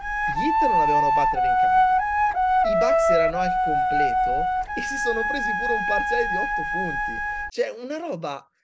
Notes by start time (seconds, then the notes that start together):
0.00 G#5
0.34 A5
1.34 F#5
1.98 G#5
2.33 F#5
2.64 E5
3.31 F#5
4.67 G#5